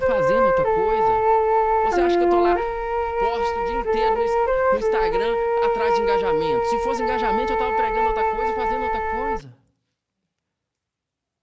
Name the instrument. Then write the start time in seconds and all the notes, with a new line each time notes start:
flute
0.00 C5
0.64 A4
1.92 F4
2.56 A#4
3.84 A4
4.15 A#4
4.46 C5
4.80 A4
5.11 A#4
6.99 A4